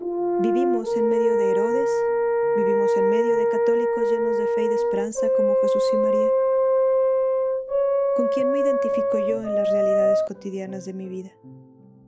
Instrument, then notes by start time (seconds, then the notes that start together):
horn
0.00 F4
0.83 A#4
5.15 C5
7.68 C#5
9.43 D#5